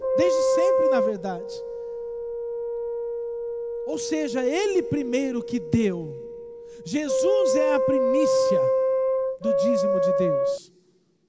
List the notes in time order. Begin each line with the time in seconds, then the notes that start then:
0.00 C5
1.15 A#4
7.06 C5
9.41 C#5